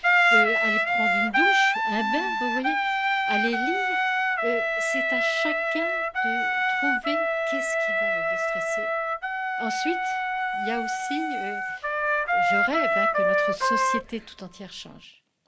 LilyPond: \new Staff \with { instrumentName = "trumpet" } { \time 4/4 \tempo 4 = 137 f''4 e''4 f''4 g''4 | a''2 g''2 | fis''2 e''2~ | e''2 fis''2 |
e''1~ | e''4 fis''2.~ | fis''2. d''4 | f''4 e''4 d''4 c''4 | }